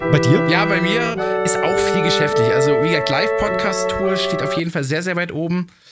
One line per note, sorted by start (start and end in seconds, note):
0.00 1.12 E3
0.00 1.14 G4
0.00 1.15 B4
0.00 1.14 E5
1.12 1.69 F#3
1.12 4.02 A4
1.12 2.90 D5
1.12 2.31 F#5
1.70 2.28 G3
2.29 3.45 A3
2.29 4.60 E5
2.90 4.60 C#5
3.47 4.60 F#3
4.02 4.60 G4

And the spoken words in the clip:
Bei dir? Ja, bei mir ist auch viel geschäftlich. Also, wie gesagt, Live-Podcast-Tour steht auf jeden Fall sehr, sehr weit oben.